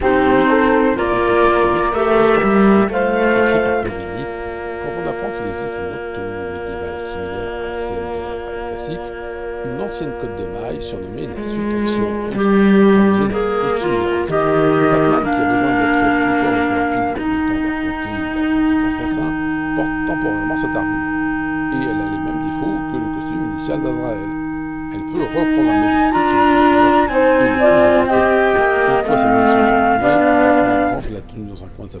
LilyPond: <<
  \new Staff \with { instrumentName = "flute" } { \time 4/4 \tempo 4 = 62 c''4 d''4 e''4 f''4 | d''1~ | d''1~ | d''2~ d''8. dis''4 f''16~ |
f''4.~ f''16 g''2~ g''16~ | g''1~ | g''2~ g''8 gis''8 ais''4 | gis''4 g''4 f''2 | }
  \new Staff \with { instrumentName = "horn" } { \time 4/4 g'8 a'8 ais'2 c''4 | ais'1~ | ais'1~ | ais'1~ |
ais'1~ | ais'1~ | ais'1 | c''8 d''8 dis''2 d''4 | }
  \new Staff \with { instrumentName = "clarinet" } { \time 4/4 dis'4 f'4 g'4 f'4~ | f'1~ | f'1~ | f'8. g'4 gis'8 f'8 g'4 d'16~ |
d'4.~ d'16 dis'2~ dis'16~ | dis'1~ | dis'2. f'4 | dis'8 f'8 g'4 c'4 d'4 | }
  \new Staff \with { instrumentName = "cello" } { \time 4/4 c'4 ais4 a8 g8 a4 | ais1~ | ais2.~ ais8. gis16~ | gis8. g4 ais4 dis4 ais16~ |
ais4.~ ais16 dis'2 dis16~ | dis1~ | dis2 dis'4 d'4 | c'4. ais8 a4 b4 | }
>>